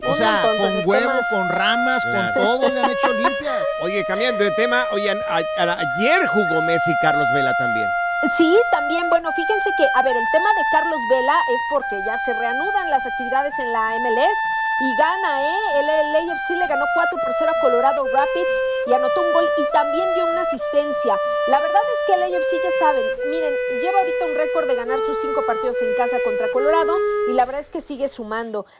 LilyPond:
\new Staff \with { instrumentName = "clarinet" } { \time 4/4 \tempo 4 = 70 dis''4 f''2 cis''4 | dis''2~ dis''8. f''4~ f''16~ | f''2~ f''8. g''4 a''16~ | a''8. ais''4 g''2 a''16~ |
a''2. g''8 f''8 | e''4 c''4 d''4 e''4 | d''2 c''4 b'4~ | b'4 a'4 b'4 gis'4 | }